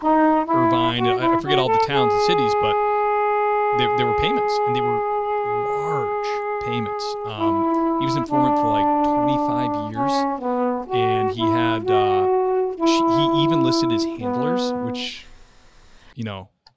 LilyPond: \new Staff \with { instrumentName = "saxophone" } { \time 4/4 \tempo 4 = 127 dis'4 e'4 fis'8 e'8 fis'8 a'8 | gis'1~ | gis'1~ | gis'2.~ gis'8 e'8~ |
e'4. d'2~ d'8~ | d'4 cis'4 b4 fis'4 | e'4 fis'2 e'4~ | e'2 b2 | }